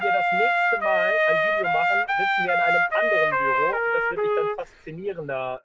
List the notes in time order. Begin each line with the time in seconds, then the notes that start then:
0.00 F5
0.80 D#5
1.63 F5
2.07 G5
2.47 F5
2.90 D#5
3.31 C5
3.72 A#4
4.16 G#4